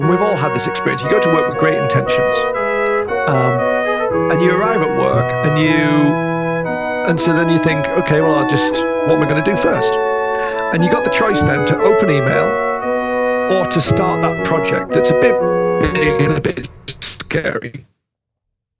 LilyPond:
<<
  \new Staff \with { instrumentName = "trumpet" } { \time 4/4 \tempo 4 = 117 cis''2 dis''4 cis''4 | dis''4 e''4 fis''8 e''8 dis''4 | cis''2 dis''4 gis''4~ | gis''4 fis''4 gis''2 |
a''4 gis''2 a''4~ | a''4 gis''4 fis''4 e''4~ | e''4 dis''2 e''4~ | e''4 dis''4 cis''2 | }
  \new Staff \with { instrumentName = "horn" } { \time 4/4 ais'2 b'4 cis''4 | b'2 cis''4. b'8~ | b'4 ais'4 b'2~ | b'2. cis''4~ |
cis''8 b'4. cis''2~ | cis''4 b'4 a'8 b'8 cis''4~ | cis''4 b'4. dis''8 cis''8 b'8 | ais'4 fis'4 gis'4 fis'4 | }
  \new Staff \with { instrumentName = "trombone" } { \time 4/4 fis'1~ | fis'4 gis'4 fis'4. gis'16 a'16 | gis'4 fis'2 e'4~ | e'4 dis'4 e'2 |
fis'4 e'2 fis'4~ | fis'8 e'8 d'8 e'8 fis'8 gis'8 a'8 g'8 | fis'2. gis'4 | cis'4 b2 ais4 | }
  \new Staff \with { instrumentName = "tuba" } { \time 4/4 fis2 b4 ais4 | b8 ais8 gis4 ais4 b4 | e4 fis4 b,4 e4~ | e4 b4 e'8 dis'8 cis'4 |
dis'4 e'8 dis'8 cis'8 b8 a4~ | a4 b8 cis'8 d'4 a4 | ais4 b2 e4 | fis4 b4 f4 fis4 | }
>>